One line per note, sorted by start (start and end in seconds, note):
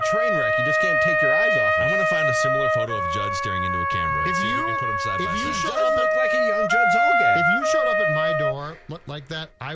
0.00 2.86 D#5
2.88 5.74 C#5
5.74 6.69 D#5
6.69 7.61 F5
7.61 8.56 D#5